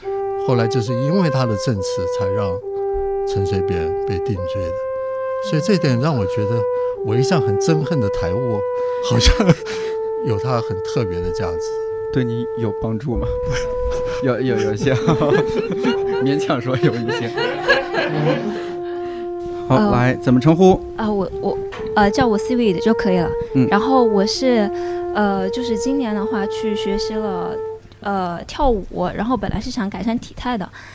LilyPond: \new Staff \with { instrumentName = "horn" } { \time 4/4 \tempo 4 = 69 g'4 c''4 b'4 g'4~ | g'4 c''2 b'4 | g'4 b'2 a'4~ | a'2. b'4~ |
b'8 g'8 a'4 g'4 f'4~ | f'1~ | f'8 g'8 a'4 ais'4 a'4 | f'4 ais'4 a'2 | }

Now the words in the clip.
后来就是因为他的证词，才让陈水扁被定罪的。所以这点让我觉得，我一向很憎恨的台务，好像有它很特别的价值。对你有帮助吗？有有有些，勉强说有一些。好，来怎么称呼？啊，我我 呃叫我 Sweet 就可以了。嗯，然后我是呃就是今年的话去学习了。呃，跳舞，然后本来是想改善体态的，